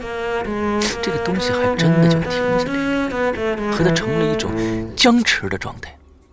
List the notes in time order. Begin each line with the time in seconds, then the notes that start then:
0.00 A#3
0.45 G#3
0.91 A#3
1.36 B3
1.77 E3
2.25 B3
2.66 C#4
3.11 B3
3.36 A3
3.58 G#3
3.81 E3
4.00 A3
4.45 A2